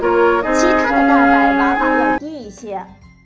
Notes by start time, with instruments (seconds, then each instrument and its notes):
0.00 bassoon A#3, clarinet F4, oboe A#4, flute C#5
0.42 bassoon C4, clarinet D#4, oboe G#4, flute D#5
0.88 clarinet C#4, bassoon C#4, flute F5
1.55 flute F#5
1.75 bassoon C4, clarinet D#4, flute G#5